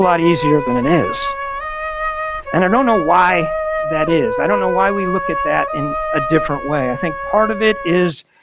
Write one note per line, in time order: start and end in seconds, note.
0.00 0.81 B4
0.82 1.60 C#5
1.60 2.41 D#5
2.45 3.26 C#5
3.27 4.07 D#5
4.07 4.86 B4
4.86 5.67 C#5
5.68 6.49 D#5
6.49 8.10 C#5